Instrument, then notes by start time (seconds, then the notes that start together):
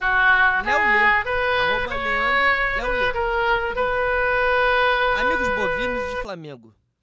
oboe
0.01 F#4
0.64 G#4
1.25 B4
1.89 C#5
2.82 B4
3.13 A#4
3.75 B4